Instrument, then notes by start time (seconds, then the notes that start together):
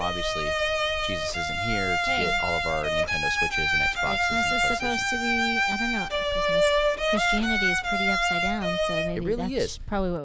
violin
0.00 D#5
1.33 F5
2.83 D#5
3.07 G#5
3.50 G5
3.95 F5
4.79 G5
6.10 D5
6.97 D#5
7.17 F5
7.42 F#5
7.83 F5
8.61 D#5